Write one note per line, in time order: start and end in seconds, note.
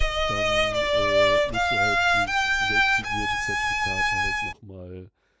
0.00 0.74 D#5
0.74 1.49 D5
1.53 2.26 F5
2.26 3.02 G5
3.03 4.53 G#5